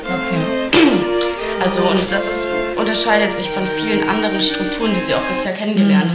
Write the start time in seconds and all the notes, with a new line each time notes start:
0.00 A3 C4 C5 F5
0.36 D#5
0.71 A#3 F4 A#4 D5
1.35 A3 G4 D#5
1.57 G3
2.05 A3 F4 C5 F5
2.74 A#3 A#4 D5
3.42 D#3 D#4 G5
4.13 D#4
4.47 D4
4.78 C4 C5 G#5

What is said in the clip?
Okay. Also und das ist, unterscheidet sich von vielen anderen Strukturen, die sie auch bisher kennengelernt